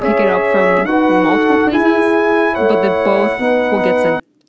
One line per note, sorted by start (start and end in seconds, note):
0.00 0.84 C#4
0.00 0.85 G#4
0.00 0.85 C#5
0.00 0.85 E5
0.84 1.68 D#4
0.84 1.71 F#4
0.84 1.28 B4
0.84 1.70 F#5
1.28 1.70 A4
1.71 3.39 E4
1.71 2.56 E4
1.71 2.53 G#4
1.71 2.55 G#5
2.53 3.38 A3
2.53 3.37 C#5
2.53 4.20 F#5
3.38 4.20 B3
3.38 4.20 D#4
3.38 4.20 B4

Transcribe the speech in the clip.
pick it up from multiple places, but they both will get sent